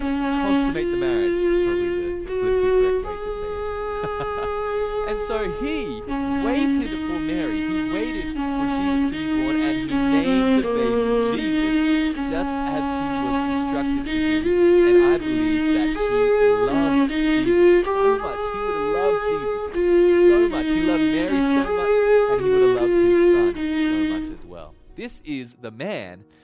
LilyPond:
\new Staff \with { instrumentName = "viola" } { \time 4/4 \tempo 4 = 79 cis'4 f'2 fis'4 | gis'1 | cis'4 dis'2 cis'4 | dis'4 cis'8 c'8 ais4 dis'4 |
cis'2~ cis'8 dis'8 f'4 | dis'4 gis'4 cis'8 dis'8 f'8 g'8 | gis'2 f'4 dis'4 | cis'8 gis'4 fis'8 f'4 dis'4 | }